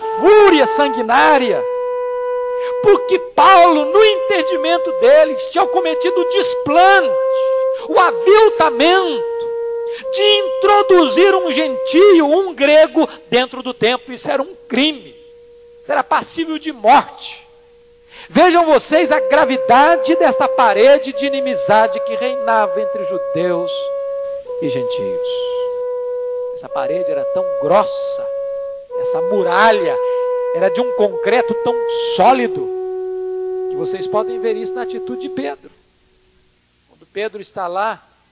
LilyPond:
\new Staff \with { instrumentName = "horn" } { \time 4/4 \tempo 4 = 54 a'4 b'2 c''4~ | c''4 b'4 c''4 ais'4~ | ais'4 c''2 ais'4~ | ais'1~ |
ais'4 c''2 cis''4~ | cis''2 b'2 | cis''2 b'2 | ais'4 fis'2. | }